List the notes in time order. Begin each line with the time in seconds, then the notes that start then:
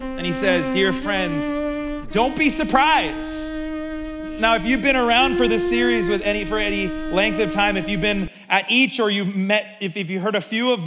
0.00 C4
1.02 D4
2.10 D#4
5.18 F4
6.20 D#4